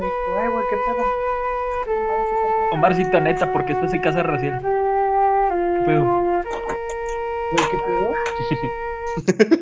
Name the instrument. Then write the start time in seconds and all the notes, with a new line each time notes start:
flute
0.00 B4
1.86 A4
2.74 F#4
4.62 G4
5.50 F4
6.44 A#4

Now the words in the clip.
dijo, eh, güey, ¿qué pedo? Omarcito, neta, porque estás en casa de Raciel. ¿Qué pedo? güey, ¿qué pedo?